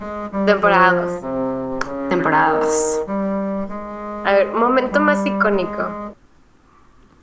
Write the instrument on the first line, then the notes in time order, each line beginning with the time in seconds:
bassoon
0.00 G#3
0.32 G3
0.61 F3
1.20 C3
1.84 C#3
2.44 D#3
3.06 G3
3.68 G#3
4.90 G3
5.49 G#3